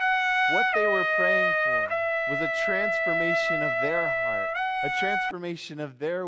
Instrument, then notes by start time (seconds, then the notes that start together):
trumpet
0.00 F#5
0.73 D#5
1.90 E5
4.55 F#5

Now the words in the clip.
What they were praying for was a transformation of their heart, a transformation of their